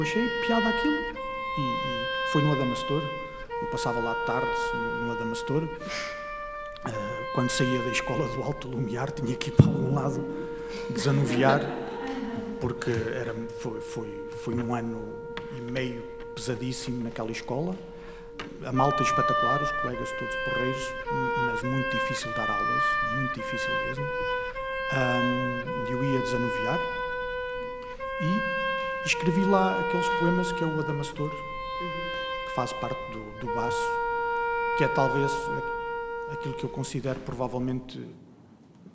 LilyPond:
\new Staff \with { instrumentName = "oboe" } { \time 4/4 \tempo 4 = 52 ais'4 c''2 ais'4~ | ais'4 d''4 c''4. ais'8~ | ais'1~ | ais'1~ |
ais'16 d''4 c''4 ais'8 c''8 d''8.~ | d''16 c''8 b'8 c''4 b'4.~ b'16~ | b'16 c''4 ais'4.~ ais'16 c''4~ | c''4 ais'2. | }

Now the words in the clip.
achei piada aquilo. E, e foi no Adamastor, eu passava lá tardes no, no Adamastor, uh, quando saía da escola do Alto Lumiar, tinha que ir para algum lado desanuviar, porque era, foi, foi, foi um ano e meio pesadíssimo naquela escola. A malta espetacular, os colegas todos porreiros, mas muito difícil dar aulas, muito difícil mesmo. Um, eu ia desanuviar e escrevi lá aqueles poemas que é o Adamastor, que faz parte do, do Baço, que é talvez aquilo que eu considero provavelmente